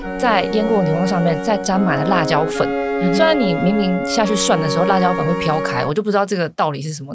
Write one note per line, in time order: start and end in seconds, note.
0.00 1.70 F#3
0.00 1.70 C#4
0.00 1.70 A#4
0.00 2.54 F#5
1.70 2.53 C4
1.70 2.50 D#4
1.70 4.21 G#4
2.50 5.88 C#4
2.50 3.37 C#4
2.50 4.23 F5
3.37 4.21 C#3
4.21 5.90 F#3
4.21 5.90 A#4
4.21 5.90 C#5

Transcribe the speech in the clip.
在腌过牛肉上面再沾满了辣椒粉。虽然你明明下去涮的时候，辣椒粉会飘开，我就不知道这个道理是什么。